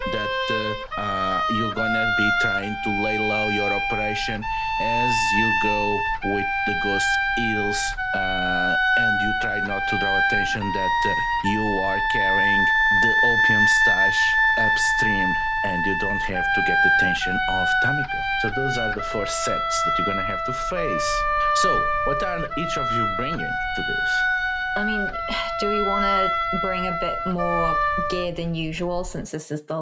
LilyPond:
\new Staff \with { instrumentName = "oboe" } { \time 4/4 \tempo 4 = 68 c''4 dis''4 f''4 g''4~ | g''4 a''2 g''4~ | g''4 fis''2 g''4 | ais''4 a''2.~ |
a''2~ a''8 g''4 fis''8~ | fis''8 g''8 fis''8 e''2 d''8~ | d''4. e''4 fis''4.~ | fis''8 e''2~ e''8 d''4 | }